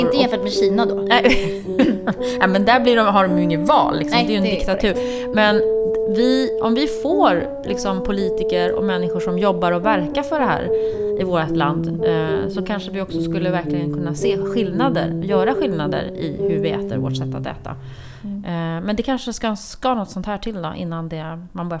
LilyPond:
\new Staff \with { instrumentName = "tuba" } { \time 4/4 \tempo 4 = 110 b4 g2 fis4 | b4 cis'4 d'2 | cis'4 b4 a2~ | a4 d'8 cis'8 b4 a4~ |
a2 d'8 cis'8 b8 a8 | gis8 fis8 e4 a8 g8 fis4 | e4 d4 g4 e4 | a8 g8 fis4 g4 c4 | }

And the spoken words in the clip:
Inte jämfört med Kina då? Nej, men där blir de, har de ju inget val. Liksom. Nej, det är ju en diktatur. Men vi, om vi får liksom, politiker och människor som jobbar och verkar för det här i vårt land eh, så kanske vi också skulle verkligen kunna se skillnader, göra skillnader i hur vi äter, vårt sätt att äta. Mm. Eh, men det kanske ska, ska något sånt här till då, innan det, man börjar